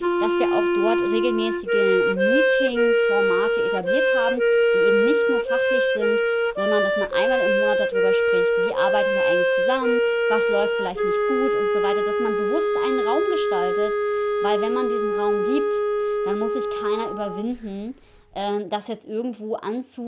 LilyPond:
\new Staff \with { instrumentName = "clarinet" } { \time 4/4 \tempo 4 = 110 f'2. ais'4 | c''4 ais'2 c''4 | ais'2 c''4 ais'4 | d''4 c''4. ais'4. |
c''2 ais'2 | gis'1~ | gis'1~ | gis'1 | }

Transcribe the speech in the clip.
dass wir auch dort regelmäßige Meeting-Formate etabliert haben, die eben nicht nur fachlich sind, sondern dass man einmal im Monat darüber spricht, wie arbeiten wir eigentlich zusammen, was läuft vielleicht nicht gut und so weiter, dass man bewusst einen Raum gestaltet, weil wenn man diesen Raum gibt, dann muss sich keiner überwinden, äh, das jetzt irgendwo